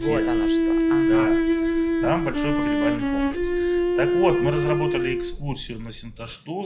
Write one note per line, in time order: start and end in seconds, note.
0.00 2.33 E4
2.33 2.99 D4
2.99 3.32 C#4
3.33 5.33 F4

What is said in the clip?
Вот оно что. Ага. Да. Там большой погребальный комплекс. Так вот, мы разработали экскурсию на Синташту.